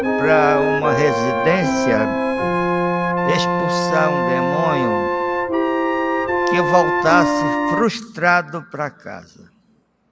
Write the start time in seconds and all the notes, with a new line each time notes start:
0.00 C4 D#4 G#4 G#5
0.80 A#3 F4 C#5 G5
1.61 C4 E4 C5
1.96 G#5
2.37 F3 F4
3.16 A5
4.70 F4
5.47 E4 G4 A#5
6.27 F4 A5
7.05 D4 D5 A#5